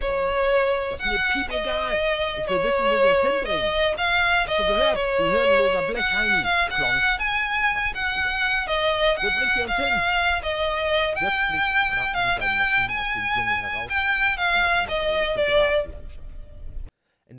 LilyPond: \new Staff \with { instrumentName = "violin" } { \time 4/4 \tempo 4 = 121 cis''2 fis''4 dis''4~ | dis''4 cis''2 dis''4 | f''4 dis''4 cis''2 | fis''4 f''8 fis''4 gis''4. |
fis''4. dis''4 fis''4 f''8~ | f''4 dis''4. g''4.~ | g''8 f''8 g''4 gis''2 | g''4 f''4 dis''4 d''4 | }